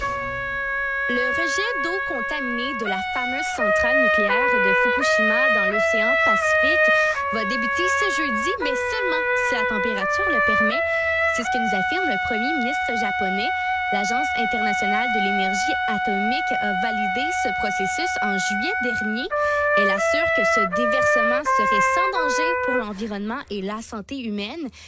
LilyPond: \new Staff \with { instrumentName = "trumpet" } { \time 4/4 \tempo 4 = 84 cis''1 | fis''4 dis''4 b'4 dis''4 | e''4 dis''4 cis''2 | b'2 d''4 e''4 |
fis''1~ | fis''1~ | fis''2. d''4 | e''4 d''4 c''4 b'4 | }